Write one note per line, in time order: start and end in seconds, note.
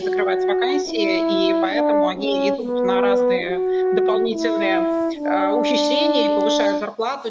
0.00 0.86 F#4
0.88 1.69 E4
1.69 2.12 D4
2.16 2.57 C#4
2.57 3.43 B3
3.45 4.30 F#4
4.30 5.15 E4
5.15 6.84 D4